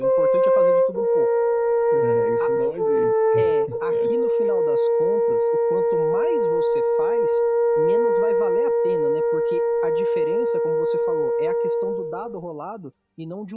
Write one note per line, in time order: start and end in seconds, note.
0.00 0.92 C5
0.94 2.77 A#4
2.77 3.69 A4
3.71 12.47 A#4